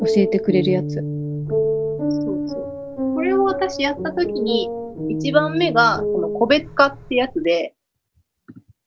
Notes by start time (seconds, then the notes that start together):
0.00 A3
0.46 D3
1.49 A3
1.98 D4
2.47 C#4
2.96 C4
3.47 C#4
3.97 F#3
4.23 G#3
4.47 A#3
4.95 D#3
5.95 G#3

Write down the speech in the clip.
教えてくれるやつ。そうそう。これを私やったときに、一番目が、その個別化ってやつで、